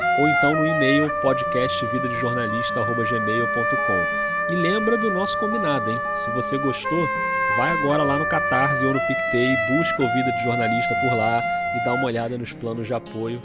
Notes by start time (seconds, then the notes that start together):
0.00 F5
0.53 D#5
1.06 D5
6.83 C5
7.89 D5
8.93 E5
10.00 F5